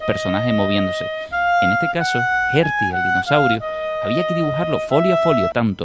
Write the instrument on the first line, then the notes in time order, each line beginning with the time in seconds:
clarinet
0.00 D#5
1.30 F5
1.98 F#5
2.61 G#5
2.92 F#5
3.25 F5
3.59 D#5
4.89 E5